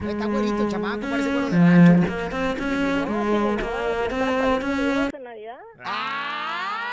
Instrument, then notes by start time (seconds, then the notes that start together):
cello
0.00 G#3
1.02 C#4
1.51 F3
2.08 A#3
2.31 C4
2.58 C#4
3.07 G#3
3.61 A#3
4.10 C4
4.61 C#4